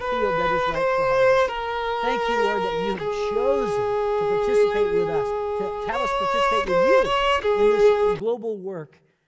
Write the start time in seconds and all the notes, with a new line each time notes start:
0.00 B4
0.74 C5
1.47 A#4
2.99 G#4
5.92 C#5
6.67 C5
7.04 C#5
7.42 G#4